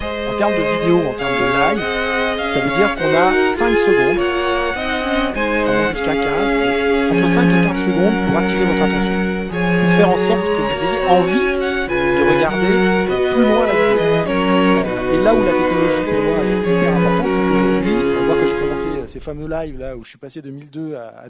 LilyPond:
<<
  \new Staff \with { instrumentName = "violin" } { \time 4/4 \tempo 4 = 101 dis''2 f''4 fis''4 | f''4 fis''4 gis''4 fis''4~ | fis''4 gis''8 fis''8 f''2 | gis''4 fis''2. |
gis''4 ais''2 gis''8 fis''8 | gis''4 fis''4 dis''4 e''8 dis''8 | cis''4 b'2. | cis''8 b'8 ais'4 gis'2 | }
  \new Staff \with { instrumentName = "violin" } { \time 4/4 c''2 cis''4 dis''4~ | dis''8 cis''8 c''8 ais'8 gis'4 cis''4 | dis''4 c''4 gis'2~ | gis'4 ais'2. |
cis''1 | b'4 ais'4 b'2 | ais'4 fis'2 gis'4~ | gis'4 fis'4 f'2 | }
  \new Staff \with { instrumentName = "viola" } { \time 4/4 gis'1~ | gis'4 fis'4 f'2 | dis'8 cis'8 dis'4 cis'2~ | cis'1 |
gis'2 fis'2 | f'4 fis'2 gis'4 | cis'4 dis'2. | cis'1 | }
  \new Staff \with { instrumentName = "cello" } { \time 4/4 gis2 cis'4 c'4 | cis'4 dis'4 f'4 ais4 | c'4 gis4 cis'2 | f4 fis2. |
f4 fis8 gis8 ais8 c'8 cis'4 | cis4 fis4 b4 gis8 e8 | fis4 b,4 b8 ais8 gis8 fis8 | f4 fis4 cis2 | }
>>